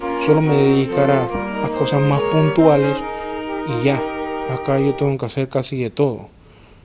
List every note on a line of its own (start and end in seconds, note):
0.00 0.42 A#3
0.00 0.41 C#4
0.00 0.40 F4
0.00 0.86 A#4
0.42 0.85 D#3
0.42 1.27 C4
0.42 0.85 F#4
0.86 1.31 F3
0.86 1.48 F4
0.86 1.28 A4
1.28 1.70 G3
1.28 1.92 A#3
1.28 1.72 A#4
1.48 2.12 D#4
1.70 2.13 G#3
1.70 2.13 C5
1.92 2.35 G#3
2.13 2.57 A#3
2.13 2.78 A#4
2.13 2.56 C#5
2.36 2.57 G3
2.57 2.78 C4
2.57 5.13 D#4
2.57 2.99 C5
2.78 3.00 C#4
2.78 3.42 G#4
2.99 3.86 D#4
2.99 5.13 A#4
3.43 3.63 G4
3.63 3.82 F4
3.82 5.13 D#3
3.82 5.11 G4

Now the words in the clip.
solo me dedicara a cosas más puntuales y ya. Acá yo tengo que hacer casi de todo.